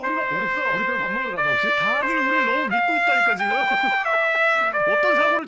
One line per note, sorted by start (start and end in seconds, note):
0.02 1.37 C5
1.37 2.01 D5
2.01 2.69 C5
2.70 3.37 F5
3.38 4.04 G5
4.04 4.72 E5
4.73 5.39 D5